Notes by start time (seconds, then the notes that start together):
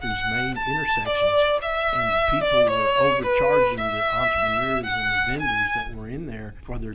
0.00 F#5
0.55 A5
1.05 D5
1.62 E5
2.40 D5
2.67 C#5
3.23 B4
3.77 E5
4.83 F#5
5.39 G#5